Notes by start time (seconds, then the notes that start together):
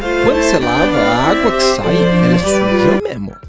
0.00 A3 F4 C5 F5
0.33 E4 A5
0.60 B3 D4 D5 G5
0.92 F5
1.18 C4 E4 E5
1.49 G4 C5
1.80 F3 A4 D5
2.11 D4
2.42 G3 G4 B4
2.70 F4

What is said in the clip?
Quando você lava, a água que sai, ela é suja mesmo.